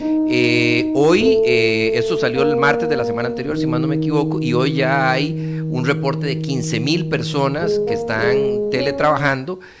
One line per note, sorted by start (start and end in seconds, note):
0.00 1.17 D#4
1.19 2.34 A3
2.34 3.49 A#3
3.49 7.56 D#3
7.60 7.86 G#3
7.86 8.16 A#3
8.19 8.75 G#3
8.75 9.33 C#4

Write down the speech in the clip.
Eh, hoy, eh, esto salió el martes de la semana anterior, si mal no me equivoco, y hoy ya hay un reporte de 15 mil personas que están teletrabajando.